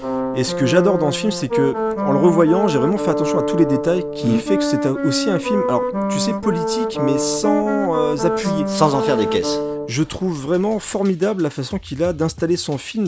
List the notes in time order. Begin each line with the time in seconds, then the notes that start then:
0.00 C3
0.46 F3
1.49 A#3
1.72 A3
1.95 G3
2.44 A3
2.93 D3
4.44 D4
4.92 C#4
5.42 B3
5.92 G3
6.41 A3
6.93 D3
7.40 D4
7.64 C#4
7.91 B3
8.17 A3
8.42 G3
8.90 A3
9.39 D3